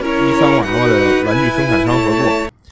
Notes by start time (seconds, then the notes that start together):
0.00 C#4 E4 A#4 C#5
0.62 D#4 F#4 B4 F#5
1.24 E4 G#5
1.86 A3 C#5 A5